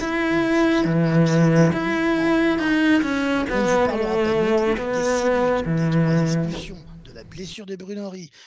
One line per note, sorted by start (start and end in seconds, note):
0.00 0.84 E4
0.84 1.71 E3
1.72 2.58 E4
2.58 3.02 D#4
3.02 3.45 C#4
3.49 3.90 B3
3.90 4.77 A3
4.77 5.64 B3
5.65 6.52 E3